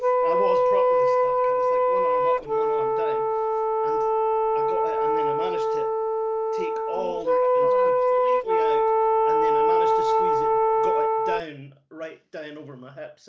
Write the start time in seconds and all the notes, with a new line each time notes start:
0.00 B4
2.44 A4
7.23 B4
8.43 A4